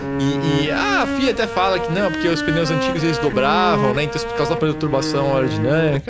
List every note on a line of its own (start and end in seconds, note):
0.00 0.65 C#3
0.65 1.31 C#4
1.31 1.97 A#3
1.99 2.32 D#4
2.33 2.63 D4
2.63 2.96 C4
2.96 3.29 A#3
3.32 3.95 G#3
3.95 4.61 A#3
4.61 5.93 D#3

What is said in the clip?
E, e ah, a FIA até fala que não, porque os pneus antigos eles dobravam, né? Então isso causa perturbação aerodinâmica.